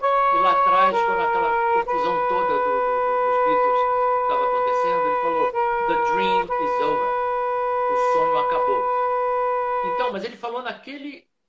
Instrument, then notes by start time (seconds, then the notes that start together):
saxophone
0.00 C#5
0.91 A#4
1.85 B4
5.52 A#4
6.47 B4